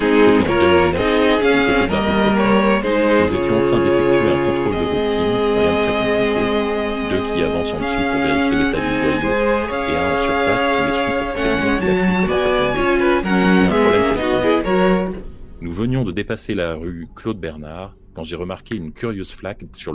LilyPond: <<
  \new Staff \with { instrumentName = "violin" } { \time 4/4 \tempo 4 = 127 gis'4 cis''4 dis''4 f''4 | dis''4 cis''4 c''4 cis''4~ | cis''2 dis''2~ | dis''1~ |
dis''8 f''4. fis''8 gis''4.~ | gis''8 f''2.~ f''8 | fis''4 a''4 gis''2 | fis''4 e''4 dis''4 cis''4 | }
  \new Staff \with { instrumentName = "violin" } { \time 4/4 dis'4 ais'4 gis'2 | ais'2 gis'2~ | gis'1~ | gis'1~ |
gis'2.~ gis'8 c''8~ | c''8 cis''2.~ cis''8~ | cis''2 d''4 cis''8 b'8 | ais'4 gis'4 fis'8 gis'8 ais'4 | }
  \new Staff \with { instrumentName = "viola" } { \time 4/4 c'4 f'4 dis'4 cis'8 c'8 | ais2 dis'4 f'4~ | f'2 c'2~ | c'1~ |
c'8 cis'2 dis'4 gis'8~ | gis'1 | cis'4 fis'2 f'4 | cis'4 b8 cis'8 dis'8 e'8 fis'4 | }
  \new Staff \with { instrumentName = "cello" } { \time 4/4 gis4 ais4 c'4 cis'4 | g2 gis4 cis4~ | cis2 gis2~ | gis1~ |
gis8 cis'2 c'4 gis8~ | gis8 cis'2.~ cis'8 | a8 gis8 fis4 b4 cis'4 | fis4 gis8 ais8 b4 fis4 | }
>>